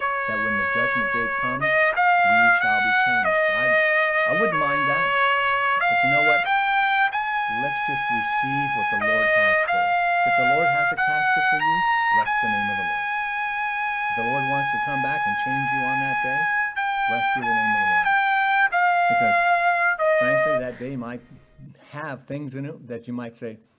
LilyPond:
\new Staff \with { instrumentName = "trumpet" } { \time 4/4 \tempo 4 = 93 cis''2~ cis''8 dis''8 f''4 | fis''4 dis''2 cis''4~ | cis''4 f''4 g''4 gis''4~ | gis''2 dis''4 f''4~ |
f''4 fis''4 ais''4 gis''4~ | gis''1~ | gis''2 g''4 gis''4 | g''4 f''2 dis''4 | }